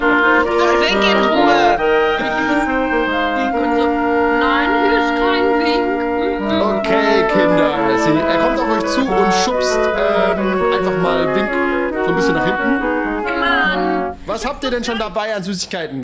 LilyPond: <<
  \new Staff \with { instrumentName = "flute" } { \time 4/4 \tempo 4 = 136 ais'8 c''8 d''4 dis''4 f''4 | g''2. f''4~ | f''1~ | f''2~ f''8 e''4.~ |
e''8 d''4 cis''8 d''8 e''4 cis''8~ | cis''8 fis''4 dis''4 e''4 cis''8~ | cis''4 dis''4 cis''8 b'8 ais'4 | b'8 ais'8 gis'2 fis'4 | }
  \new Staff \with { instrumentName = "oboe" } { \time 4/4 f'4 ais'2. | dis''4 ais'4 c''2 | ais'1~ | ais'2.~ ais'8 a'8~ |
a'4 gis'8 a'4 b'4 a'8 | b'8 cis''4 b'4. ais'8 b'8 | cis''8 ais'4 gis'4. fis'4~ | fis'2 f'4 cis'4 | }
  \new Staff \with { instrumentName = "clarinet" } { \time 4/4 d'8 dis'8 f'4 g'4 f'4 | ais'4 dis'2. | d'1~ | d'2.~ d'8 cis'8~ |
cis'8 d'4 e'2~ e'8~ | e'8 a'4 fis'4 gis'4 fis'8~ | fis'2 f'4 fis'8 cis'8 | b8 cis'8 dis'4 cis'8 b8 ais4 | }
  \new Staff \with { instrumentName = "bassoon" } { \time 4/4 ais2 g4 d4 | dis4 dis'8 d'8 c'8 ais8 gis4 | ais1~ | ais2~ ais8 g4 a8~ |
a8 b4 a4 gis4 a8 | gis8 fis4 b8 a8 gis8 fis8 gis8 | ais8 fis8 c'4 cis'4 dis'8 ais8 | dis'8 cis'8 b8 gis8 cis'4 fis4 | }
>>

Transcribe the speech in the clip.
ich greife Wink in Ruhe. Billys Ding und so. Nein, hier ist kein Wink. Mm -mm. Okay, Kinder. Sie, er kommt auf euch zu und schubst ähm, einfach mal Wink so ein bisschen nach hinten. Hey Mann. Was habt ihr denn schon dabei an Süßigkeiten?